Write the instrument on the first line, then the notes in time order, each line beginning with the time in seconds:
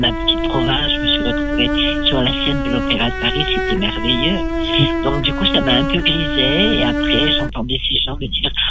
cello
0.00 E4
0.74 D4
2.24 C#4
3.01 F#4
3.78 E4
5.23 C#4
5.99 D4